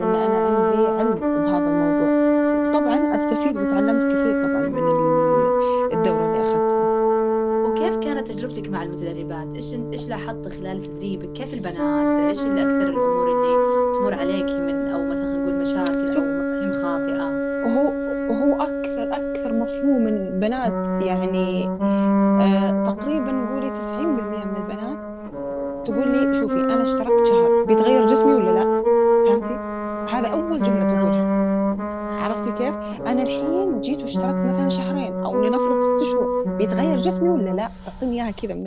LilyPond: \new Staff \with { instrumentName = "bassoon" } { \time 4/4 \tempo 4 = 51 a4 d'2 cis'4 | b4 a2 d4~ | d2 d'8 cis'8 b4 | cis'1~ |
cis'4. fis4 g4 gis8~ | gis4. cis8 cis'8 c'8 ais8 a8~ | a8 ais8 gis4 g4 gis4 | cis4 fis4 b4 fis4 | }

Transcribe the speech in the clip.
إن أنا عندي علم بهذا الموضوع. طبعا أستفيد وتعلمت كثير طبعا من الدورة اللي أخذتها. وكيف كانت تجربتك مع المتدربات؟ إيش إيش لاحظت خلال تدريبك؟ كيف البنات؟ إيش الاكثر الأمور اللي تمر عليك من أو مثلا نقول مشاكل أو مفاهيم خاطئة؟ هو هو أكثر أكثر مفهوم من بنات يعني آه تقريبا قولي 90% من البنات تقول لي شوفي أنا اشتركت شهر بيتغير جسمي ولا لا فهمتي هذا أول جملة تقولها عرفتي كيف أنا الحين جيت واشتركت مثلا شهرين أو لنفرض ست شهور بيتغير جسمي ولا لا؟ تعطيني إياها كذا من